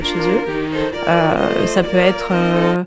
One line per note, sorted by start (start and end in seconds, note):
0.00 0.47 A#3
0.00 0.47 D4
0.00 0.45 F4
0.00 0.69 A#4
0.45 0.93 D#3
0.45 0.90 D#4
0.45 0.68 G4
0.71 0.91 A4
0.71 0.92 C5
0.90 1.37 A#3
0.90 2.29 F4
0.90 1.37 A#4
0.90 1.36 D5
1.36 1.83 A3
1.36 1.85 C5
1.36 1.81 D#5
1.81 2.31 A#3
1.81 2.53 A#4
1.81 2.28 D5
2.31 2.76 C4
2.31 2.76 D#4
2.31 2.76 D#5
2.53 2.76 A4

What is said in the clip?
de chez eux. Euh, ça peut être